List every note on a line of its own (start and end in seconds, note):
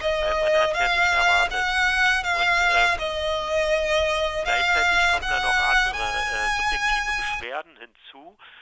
0.00 0.73 D#5
0.73 1.47 F5
1.50 2.23 F#5
2.23 2.97 F5
2.98 4.44 D#5
4.44 5.19 F5
5.22 5.93 F#5
5.93 7.41 G#5